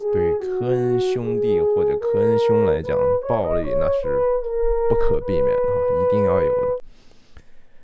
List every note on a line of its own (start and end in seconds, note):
0.00 0.39 G#4
0.39 1.19 F#4
1.22 2.00 G#4
2.00 2.80 A#4
2.83 3.22 B4
3.22 3.42 C#5
3.43 3.63 D#5
3.63 4.02 C#5
4.02 4.42 B4
4.42 5.21 A#4
5.21 6.80 B4